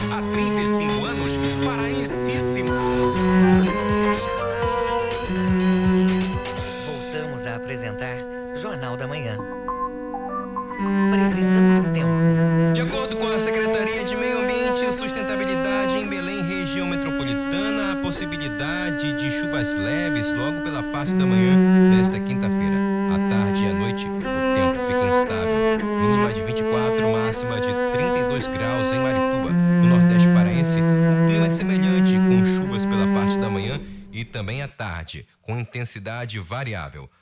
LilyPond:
\new Staff \with { instrumentName = "cello" } { \time 4/4 \tempo 4 = 57 gis4 cis4 b,4 fis8 gis8 | ais4 fis4 b2~ | b2~ b16 g8 fis8 e8.~ | e16 a4 b4 c'4 cis'8.~ |
cis'4~ cis'16 d'2~ d'8. | fis4 g2 c'8 b8 | a8 gis8 a4 b4 c'4 | f4 e4 fis4 g4 | }